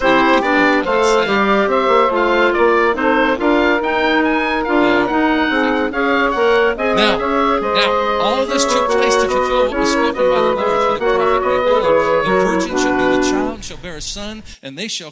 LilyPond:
<<
  \new Staff \with { instrumentName = "oboe" } { \time 4/4 \tempo 4 = 142 c''4 d''4 f''2 | e''4 f''4 d''4 c''4 | f''4 g''4 gis''4 f''4 | fis''2 f''4 fis''4 |
gis''8 fis''8 e''4 dis''2 | e''4 fis''4 dis''4 cis''4 | dis''4 e''4 fis''8 e''8 dis''4 | cis''2 b'2 | }
  \new Staff \with { instrumentName = "saxophone" } { \time 4/4 g'2 c''4 d''4 | c''2 ais'4 a'4 | ais'1~ | ais'4 gis'4 cis''2 |
dis''4 cis''4 c''2 | cis''2 b'4 gis'8 ais'8 | b'2 cis''4. b'8~ | b'4 ais'4 fis'2 | }
  \new Staff \with { instrumentName = "clarinet" } { \time 4/4 e'4 d'4 a'4 g'4~ | g'4 f'2 dis'4 | f'4 dis'2 f'4 | dis'2 gis'4 ais'4 |
gis'1~ | gis'4 fis'2 e'4 | fis'4 gis'4 fis'4. gis'16 a'16 | gis'4 fis'8 e'8 d'2 | }
  \new Staff \with { instrumentName = "bassoon" } { \time 4/4 c'4 b4 a4 g4 | c'8 ais8 a4 ais4 c'4 | d'4 dis'2 d'4 | dis'4 c'4 cis'4 ais4 |
c'4 cis'4 gis2 | cis'8 b8 ais4 b4 cis'4 | b8 a8 gis4 ais4 b4 | e4 fis4 b,2 | }
>>